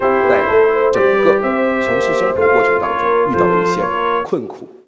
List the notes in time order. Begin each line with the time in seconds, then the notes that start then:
0.00 C4 E4 G4 C5
0.23 B3
0.46 A3 A4
0.72 C5
0.93 G3 G4 D5
1.17 B4
1.42 C4 C5 E5
1.87 A#3
2.35 A3 F4 F5
2.81 A#3 A#4 C#5
3.29 F3 A4 C5
3.78 A#3 A#4 C#5